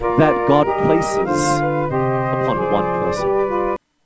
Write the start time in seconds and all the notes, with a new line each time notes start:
0.00 A#3 F4 A#4 D5
0.64 G3 G4 D#5
1.24 D3 F4 C5 F5
1.60 B4
1.88 C3 G4 C5 D#5
2.52 F3 G#4 D5
3.15 G3 G4 B4
3.46 F4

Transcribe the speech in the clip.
that God places upon one person.